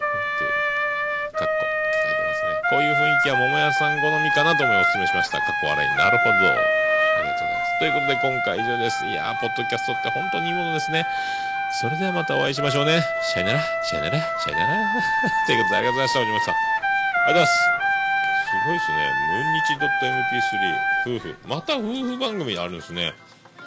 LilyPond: \new Staff \with { instrumentName = "trumpet" } { \time 4/4 \tempo 4 = 91 d''2 dis''2 | f''4 g''4 gis''4 f''8 g''8 | gis''4 f''4 dis''4 f''4~ | f''4 g''2.~ |
g''2. e''4~ | e''2 a''2 | ais''4 a''8 g''8 f''4 g''4 | a''2 g''2 | }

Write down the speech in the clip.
っていう。カッコって書いてますね。こういう雰囲気は桃屋さん好みかなと思いお勧めしました。カッコ笑い。なるほど。ありがとうございます。ということで今回以上です。いやーポッドキャストって本当にいいものですね。それではまたお会いしましょうね。シャイナラシャイナラシャイナラということでありがとうございました。おじましたありがとうございます。すごいですね。ムンニチ .mp3 夫婦。また夫婦番組あるんですね。